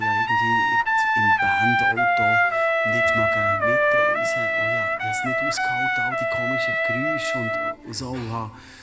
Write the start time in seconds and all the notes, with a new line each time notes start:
0.00 A5
0.27 A#5
0.85 A5
1.38 G5
1.96 F5
2.51 E5
3.60 D5
4.14 E5
4.99 F#5
5.25 E5
5.56 F#5
6.11 E5